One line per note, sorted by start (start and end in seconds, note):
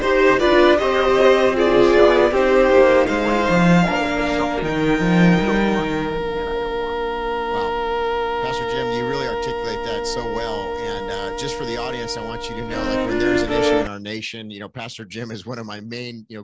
0.00 0.40 D#4
0.00 0.39 G4
0.00 0.38 C5
0.00 0.39 C5
0.39 0.81 D4
0.39 0.77 F4
0.39 0.78 B4
0.39 0.77 D5
0.77 1.97 C4
0.77 1.55 G4
0.77 1.55 C5
0.77 1.54 D#5
1.55 2.32 F4
1.55 2.31 G#4
1.55 2.33 D5
1.97 2.31 B3
2.31 2.69 C4
2.31 3.87 D#4
2.31 3.07 G4
2.31 3.06 C5
2.69 3.07 A#3
3.06 3.48 G#3
3.06 3.84 C5
3.06 4.60 F5
3.49 3.87 F3
3.85 4.62 A#3
3.85 4.62 D4
3.85 13.46 A#4
4.62 5.00 D#3
4.62 6.16 D#4
4.62 6.18 G5
5.00 5.38 F3
5.41 5.79 G3
5.79 6.17 D#3
6.16 12.71 A#3
6.16 12.70 D4
6.16 13.87 F5
12.70 13.09 C4
12.70 13.08 D#4
13.08 13.48 D4
13.08 13.46 F4
13.46 13.87 A#3
13.46 13.86 D4
13.46 13.85 A4